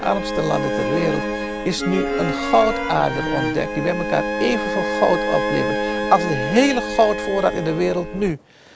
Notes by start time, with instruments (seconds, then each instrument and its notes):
0.00 cello G#3, viola D#4, violin C5 G#5
1.77 cello C#4, viola C#4, violin G#4 F5
2.08 cello C4
2.37 cello A#3, violin C#5
2.69 violin B4
2.97 cello D#3, viola D#4, violin A#4 G5
3.55 cello G#3, violin C5 G#5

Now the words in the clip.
armste landen ter wereld, is nu een goudader ontdekt die bij elkaar evenveel goud oplevert als de hele goudvoorraad in de wereld nu.